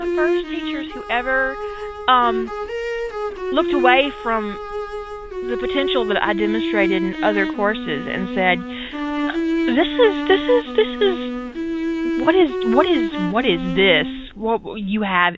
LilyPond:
\new Staff \with { instrumentName = "viola" } { \time 4/4 \tempo 4 = 135 f'4 dis'4 gis'2~ | gis'4 fis'8 gis'8 ais'4 gis'8 fis'8 | f'4 gis'2. | fis'2 e'2 |
dis'4 b2. | d'4 e'4 d'2 | b2 e'2 | fis'4 e'8 d'8 c'2 | }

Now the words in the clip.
of the first teachers who ever um, looked away from the potential that I demonstrated in other courses and said, "This is this is this is what is what is what is this? What you have